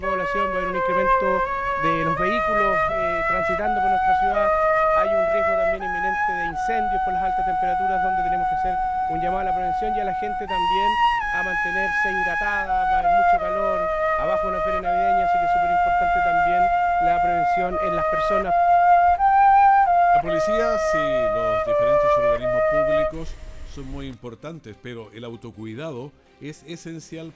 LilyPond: \new Staff \with { instrumentName = "flute" } { \time 4/4 \tempo 4 = 83 cis''4 c''4 cis''4 dis''4 | e''4 fis''4 dis''4 e''4 | gis''4 fis''2.~ | fis''2~ fis''8 ais''4 gis''8~ |
gis''4. fis''8 f''8 dis''4.~ | dis''8 f''2.~ f''8~ | f''8 dis''4 f''4 g''4 f''8 | dis''2 d''4 dis''4 | }